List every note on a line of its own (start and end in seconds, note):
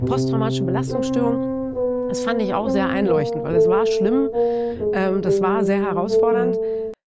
0.00 0.87 C3
0.89 1.74 C4
1.74 2.61 B3
2.64 3.06 C4
3.06 3.49 A#3
3.51 4.32 A3
4.32 4.76 A#3
4.79 5.22 G#3
5.23 6.08 G3
6.08 6.94 A3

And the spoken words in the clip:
posttraumatische Belastungsstörung, das fand ich auch sehr einleuchtend, weil es war schlimm, ähm, das war sehr herausfordernd mhm.